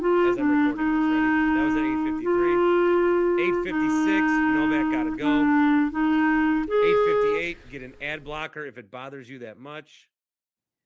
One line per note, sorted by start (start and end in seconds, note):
0.00 0.36 F4
0.36 0.73 D4
0.74 2.22 D#4
2.22 3.67 F4
3.67 5.15 D#4
5.21 5.91 D4
5.91 6.65 D#4
6.67 7.41 G#4